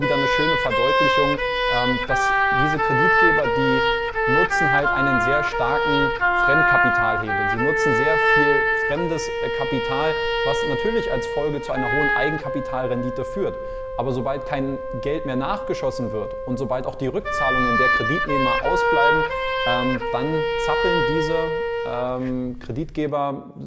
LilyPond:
\new Staff \with { instrumentName = "oboe" } { \time 4/4 \tempo 4 = 87 b'4 c''4 b'4 g'4 | a'4 ais'4 a'8 g'8 f'4 | ais'4 f'4. g'8 a'4~ | a'4 ais'2.~ |
ais'4 gis'4 c''2~ | c''1~ | c''4 d''4. c''8 ais'4 | c''4 ais'2. | }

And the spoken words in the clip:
wieder eine schöne Verdeutlichung, ähm, dass diese Kreditgeber, die nutzen halt einen sehr starken Fremdkapitalhebel. Sie nutzen sehr viel fremdes äh, Kapital, was natürlich als Folge zu einer hohen Eigenkapitalrendite führt. Aber sobald kein Geld mehr nachgeschossen wird und sobald auch die Rückzahlungen der Kreditnehmer ausbleiben, ähm, dann zappeln diese ähm, Kreditgeber